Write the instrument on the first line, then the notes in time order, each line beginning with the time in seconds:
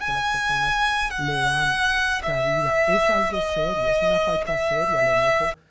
violin
0.00 G#5
1.10 F#5
2.23 E5
3.33 D#5
4.46 E5